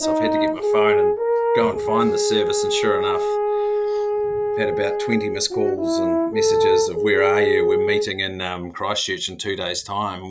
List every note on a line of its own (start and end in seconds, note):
0.01 0.58 D#4
0.59 1.17 G#4
1.17 1.73 A#4
1.73 5.48 G#4
5.50 5.77 F#4
5.77 6.32 E4
6.32 6.90 A4
6.92 8.08 G#4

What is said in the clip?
So I've had to get my phone and go and find the service. And sure enough, I've had about 20 missed calls and messages of where are you? We're meeting in um, Christchurch in two days' time.